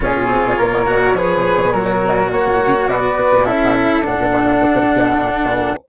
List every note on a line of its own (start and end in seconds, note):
0.00 0.27 C#4
0.00 0.86 F4
0.00 0.58 G#4
0.00 2.31 C#5
0.27 0.56 C4
0.57 1.14 A#3
0.57 1.16 A#4
0.86 1.14 F#4
1.14 1.71 F3
1.14 1.73 G#4
1.14 1.72 B4
1.72 2.30 F#3
1.72 3.45 F#4
1.72 2.30 A#4
2.31 2.88 A#3
2.31 2.90 C#5
2.31 2.88 F#5
2.88 3.45 B3
2.88 3.45 B4
2.88 3.45 D5
3.45 4.00 C#4
3.45 4.03 E4
3.45 5.76 A4
3.45 4.03 E5
4.00 5.73 D4
4.00 5.77 D4
4.00 5.77 F#5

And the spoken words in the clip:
dari bagaimana memperoleh layanan pendidikan, kesehatan, bagaimana bekerja, atau